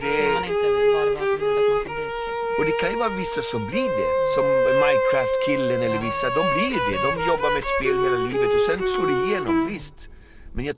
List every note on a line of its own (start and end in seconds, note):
0.00 0.46 A#4
0.47 1.16 G#4
1.19 1.39 G4
1.39 1.85 G#4
1.87 3.72 A#4
3.72 6.01 C5
6.01 6.70 C#5
6.72 6.93 B4
6.93 7.16 C#5
7.16 7.38 A#4
7.38 7.61 B4
7.62 7.83 C#5
7.83 8.30 F#4
8.32 8.78 G#4
8.79 9.46 F#4
9.46 9.69 E4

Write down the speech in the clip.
så det, ser man inte vad det var som gjorde att man kom dit. Liksom. och det kan ju vara vissa som blir det. Mm. Som Minecraft-killen eller vissa. De blir ju det. De jobbar med ett spel hela livet och sen slår det igenom, Mm. visst. Men jag